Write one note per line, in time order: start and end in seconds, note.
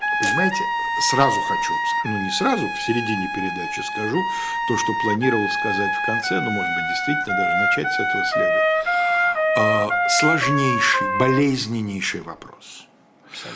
0.00 0.51 G#5
0.51 2.04 A#5
2.04 4.13 G#5
4.13 5.17 A#5
5.20 6.22 G#5
6.22 7.27 F#5
7.27 7.80 F5
7.82 8.31 F#5
8.31 8.83 D#5
8.85 9.34 F5
9.34 9.87 D#5
9.89 10.40 F5
10.40 10.92 C#5
10.92 11.45 C5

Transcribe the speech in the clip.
Понимаете, сразу хочу, ну не сразу, в середине передачи скажу то, что планировал сказать в конце, но может быть действительно даже начать с этого следует. А, Сложнейший, болезненнейший вопрос.